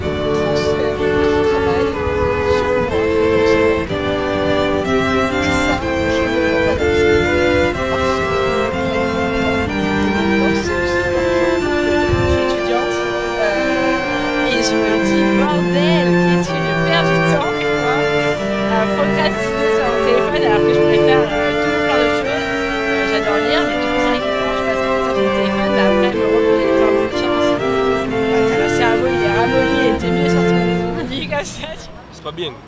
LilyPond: <<
  \new Staff \with { instrumentName = "violin" } { \time 4/4 \tempo 4 = 62 d''4 a'4 b'4 c''4 | d''4 e''8 f''8 g''4 f''4 | e''4 f''4 g''4 a''4~ | a''4 g''2. |
a''4 g''4 f''4 e''4~ | e''4 d''4 f''4 g''4 | f''4 e''4 d''4 c''4 | d''8 e''8 f''4 g''4 f''4 | }
  \new Staff \with { instrumentName = "violin" } { \time 4/4 fis'2 gis'4 a'4 | g'2 c''8 b'8 a'8 b'8 | c''2 ais'4 c''4 | d''2 c''2~ |
c''4 cis''4 d''2 | cis''4 a'4 d''4 e''4~ | e''8 d''4 c''4 b'8 a'8 g'8 | f'8 g'8 a'4 ais'4 a'4 | }
  \new Staff \with { instrumentName = "viola" } { \time 4/4 a4 d'2 e'4 | d'4 c'8 d'8 e'4 f'4 | g'4 c'4 d'8 e'8 f'4~ | f'2 e'8 d'8 e'4 |
f'4 g'4 a'4 ais'4 | a'8 g'8 f'4 a'4 ais'8 a'8~ | a'8 d'8 g'4.~ g'16 f'16 e'4 | d'8 c'4 f'4 e'8 f'4 | }
  \new Staff \with { instrumentName = "cello" } { \time 4/4 d4 d'8 cis'8 b4 a4 | b4 c'4 a4 d'4 | c'8 ais8 a4 g4 f'8 e'8 | d'8 c'8 ais4 c'8 ais8 a8 g8 |
f4 e4 d4 g4 | a4 d4 d'4 cis'4 | d'8 b8 c'4 g4 a4 | ais4 a8 d'8 ais8 c'8 f4 | }
>>